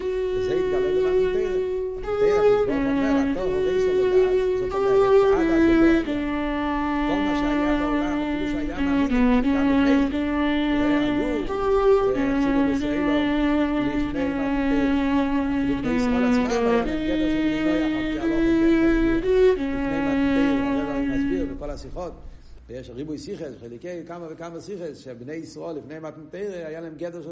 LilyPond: \new Staff \with { instrumentName = "viola" } { \time 4/4 \tempo 4 = 89 fis'2. gis'4 | cis'4 fis'2 g'4 | e'4 d'2.~ | d'4 cis'8 b8 cis'4 d'4~ |
d'4 g'4 cis'4 d'4~ | d'4 cis'2~ cis'8 b8~ | b8 ais8 dis'2 e'4~ | e'8 fis'8 cis'2. | }